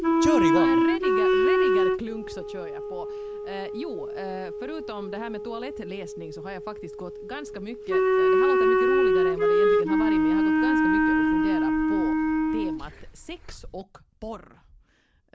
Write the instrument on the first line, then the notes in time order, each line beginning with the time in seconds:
clarinet
0.00 E4
0.99 F#4
1.96 G#4
7.88 F#4
9.36 G#4
9.84 D#4